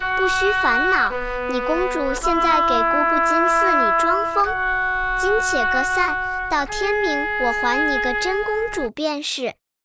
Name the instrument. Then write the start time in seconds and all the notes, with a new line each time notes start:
oboe
0.00 F#4
1.10 B3
2.21 E4
4.43 F#4
6.67 G#4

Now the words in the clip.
：“不须烦恼，你公主现在给姑不金寺里装疯。今且各散，到天明我还你个真公主便是。”